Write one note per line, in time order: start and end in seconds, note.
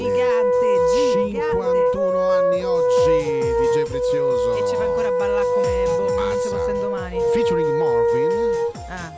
0.00 1.29 B4
1.33 1.63 A#4
1.63 1.95 B4
1.95 2.59 C#5
2.60 3.24 B4
3.24 3.88 A#4
3.90 7.12 B4
7.12 8.73 A#4